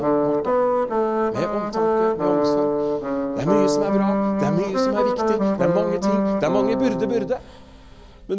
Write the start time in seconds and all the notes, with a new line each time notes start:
0.00 D3
0.43 B3
0.89 A3
1.33 G#3
1.72 A3
2.18 D3
3.00 C#3
3.45 D3
3.86 G3
4.72 C4
4.94 B3
5.17 A3
5.38 G3
5.58 F3
6.00 G3
6.43 C3